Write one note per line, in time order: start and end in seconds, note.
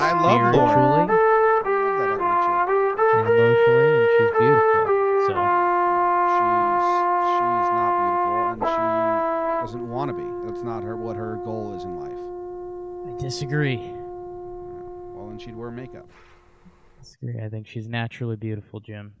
0.00 0.54 F4
0.56 1.08 D4
1.08 1.61 A4
1.64 2.18 G4
2.18 2.67 F4
2.67 2.94 G4
2.97 3.24 A4
3.25 4.32 A#4
4.33 4.86 A4
4.86 5.35 G4
5.35 8.56 F4
8.62 9.66 E4
9.66 16.09 F4